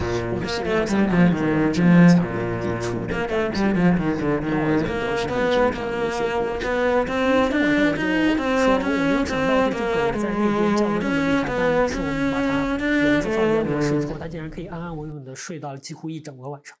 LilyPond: \new Staff \with { instrumentName = "cello" } { \time 4/4 \tempo 4 = 136 ais,4 ais8 a8 g8 f8 dis4 | f4 ais,2 ais8 a8 | g8 f8 dis8 d8 dis4 ais4 | b4 ais2 b4 |
c'4 d'4 dis'4 c'4 | cis'4 c'4 ais4 gis4~ | gis4 cis'4 b4 cis'4~ | cis'4 d'4 a4 d4 | }